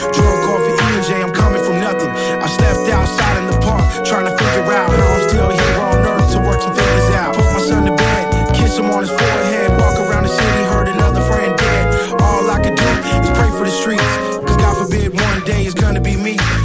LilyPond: <<
  \new Staff \with { instrumentName = "trumpet" } { \time 4/4 \tempo 4 = 129 cis''2. dis''4~ | dis''1 | e''8 fis''4 dis''4 e''4 fis''8~ | fis''8 d''4 cis''4 d''4 e''8~ |
e''8 fis''2. f''8~ | f''8 fis''4. dis''4 cis''4 | dis''4 f''4 cis''4 dis''4 | f''4 dis''2 cis''4 | }
  \new Staff \with { instrumentName = "horn" } { \time 4/4 gis'4 ais'2 b'4~ | b'1~ | b'8 cis''4 b'2 cis''8~ | cis''8 b'4 ais'4 b'4 a'8~ |
a'2~ a'8 b'4 cis''8~ | cis''2~ cis''8 b'4 ais'8 | b'2 ais'4 gis'8 fis'8 | f'4 ais'4 gis'2 | }
  \new Staff \with { instrumentName = "trombone" } { \time 4/4 f'2 fis'2~ | fis'1~ | fis'2~ fis'8 gis'4 fis'8~ | fis'2.~ fis'8 e'8~ |
e'8 d'2 fis'4 gis'8~ | gis'8 fis'2.~ fis'8~ | fis'4 gis'4 f'4 dis'4 | cis'2 c'4 f'4 | }
  \new Staff \with { instrumentName = "tuba" } { \time 4/4 cis'4 ais4 fis4 b4~ | b1~ | b8 ais4 b4 ais8 gis8 ais8~ | ais8 b4 fis4 b4 cis'8~ |
cis'8 d'2. cis'8 | b8 ais4. b4 fis4 | b8 ais8 gis4 ais4 c'4 | cis'4 fis4 gis4 cis4 | }
>>